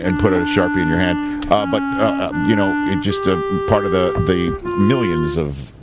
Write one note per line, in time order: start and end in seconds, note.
0.00 1.54 D4
1.54 2.28 C#4
2.28 3.05 D4
3.06 4.60 G4
4.61 5.37 F4